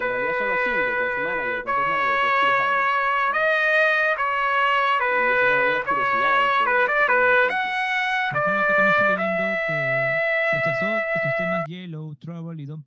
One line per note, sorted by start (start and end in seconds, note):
0.00 1.66 B4
1.66 3.32 C#5
3.33 4.16 D#5
4.17 5.00 C#5
5.00 5.83 B4
5.85 6.66 C#5
6.66 6.87 B4
6.87 7.08 D5
7.08 7.49 B4
7.49 8.32 F#5
8.33 9.17 D5
9.17 11.66 E5